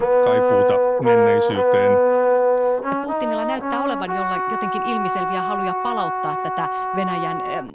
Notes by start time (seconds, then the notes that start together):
0.00 B3
1.03 A#3
1.54 B3
2.82 C#4
3.07 D#4
3.59 C#4
4.07 F#4